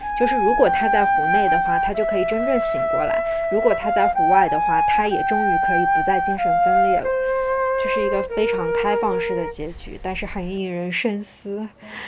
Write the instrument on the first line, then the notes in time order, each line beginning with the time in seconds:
flute
0.00 G#5
0.64 G5
1.93 E5
3.81 F5
4.14 G5
4.44 G#5
5.09 G5
6.37 F5
7.03 C5
8.29 A#4